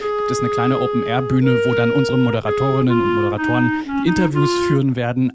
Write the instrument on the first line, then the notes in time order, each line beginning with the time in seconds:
clarinet
0.00 G#4
1.42 A#4
2.43 G#4
2.86 F4
3.35 D#4
3.85 C#4
4.05 D#4
4.32 F4